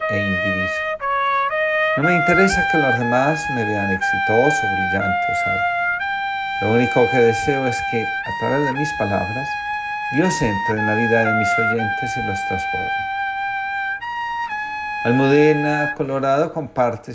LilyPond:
\new Staff \with { instrumentName = "trumpet" } { \time 4/4 \tempo 4 = 120 dis''2 cis''4 dis''4 | f''4 g''4 gis''2 | g''2 f''2 | g''1~ |
g''8 ais''4 gis''2~ gis''8~ | gis''8 ais''4 gis''4 f''4 g''8~ | g''1 | ais''4 gis''2. | }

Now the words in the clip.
e indiviso. No me interesa que los demás me vean exitoso, brillante o sabio. Lo único que deseo es que, a través de mis palabras, Dios entre en la vida de mis oyentes y los transforme. Almudena Colorado comparte